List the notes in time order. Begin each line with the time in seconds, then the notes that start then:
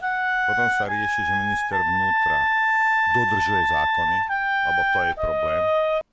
0.00 F#5
0.86 G#5
1.71 A5
4.28 G5
5.16 D#5